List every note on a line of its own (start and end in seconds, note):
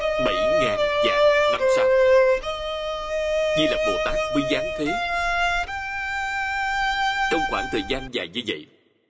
0.00 0.77 D#5
0.77 1.58 D5
1.58 2.40 C5
2.42 4.85 D#5
4.85 5.66 F5
5.66 8.08 G5